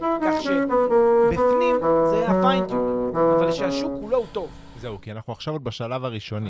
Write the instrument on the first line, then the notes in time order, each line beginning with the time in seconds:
bassoon
0.00 E4
0.20 D#4
0.44 C#4
0.69 B3
0.88 A#3
1.35 B3
1.80 E3
2.26 F#3
2.67 B2
3.13 E3
3.56 C#3